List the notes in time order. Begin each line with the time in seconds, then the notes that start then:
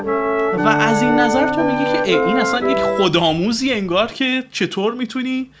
0.00 A3 C#4 A4 E5
0.54 D3 D4 F#5
1.06 D4
1.33 C4
1.56 B3 B4 G5
2.05 A3 C4 C5 F5
2.59 G3 E4 B4 E5